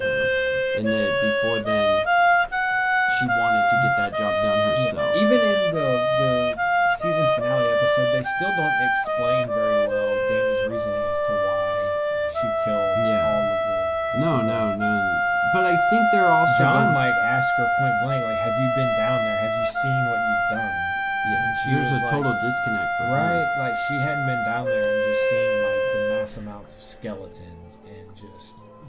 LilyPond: \new Staff \with { instrumentName = "clarinet" } { \time 4/4 \tempo 4 = 73 c''4 cis''4 dis''8 f''8 fis''4 | f''4 dis''4 d''4 dis''4 | f''8 dis''8 d''4 g''4 dis''8 d''8 | c''4 d''2 e''4~ |
e''2 f''2~ | f''2 e''2 | f''4 g''2 f''4~ | f''2 c''2 | }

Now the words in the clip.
her, and that before then, she wanted to get that job done herself. Even in the the season finale episode, they still don't explain very well Dany's reasoning as to why she killed Yeah. all of the. the no, no, civilians. no. But I think they're also Jon going- like asked her point blank, like, "Have you been down there? Have you seen what you've done?" yeah. and 'cause she there's a like- total disconnect for her. Right, like she hadn't been down there and just seen like the mass amounts of skeletons and just